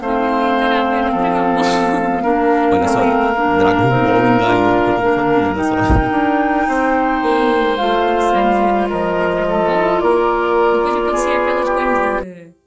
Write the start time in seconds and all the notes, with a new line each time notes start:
0.00 A3 C4 C5 F5
1.12 F3 A4
2.22 A#3 D4 A#4
2.77 A3 C4
3.34 A#3 D4
3.88 C4 D#4
4.42 D4 F4
5.00 A#3 D4
5.55 D#4 G5
6.11 D4
6.67 C4 C5
7.22 A#3
7.76 A3 F4 F5
8.33 G3
8.89 F3 A#4 D#5
9.48 A4
9.99 A#3 A#4 D5
11.12 B3 G#4
11.65 G4